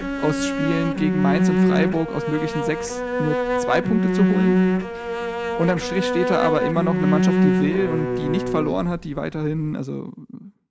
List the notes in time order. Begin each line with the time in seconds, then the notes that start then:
0.00 C#4
0.95 F#3
1.92 A#3
2.88 B3
3.83 F#3
4.80 A#3
5.79 B3
6.74 F#3
7.77 B2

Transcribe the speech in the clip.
aus Spielen gegen Mainz und Freiburg aus möglichen sechs nur zwei Punkte zu holen. Unterm Strich steht da aber immer noch eine Mannschaft, die will und die nicht verloren hat, die weiterhin, also